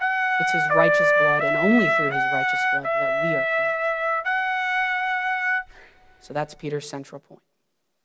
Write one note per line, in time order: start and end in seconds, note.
0.00 0.69 F#5
0.69 1.40 D5
1.40 2.10 E5
2.10 2.81 F#5
2.83 4.24 E5
4.24 5.65 F#5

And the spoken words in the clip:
It's his righteous blood, and only through his righteous blood that we are clean. So that's Peter's central point.